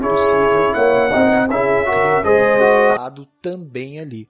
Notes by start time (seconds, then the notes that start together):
0.00 C#4 E4 G#4 C#5
0.73 A#3 C#5 F#5
1.09 C4 D#4 D#5
1.50 C#4 E4 G#4 E5
1.85 F#4 A#4
2.23 G#3 G#4 C5 D#5
2.60 F#4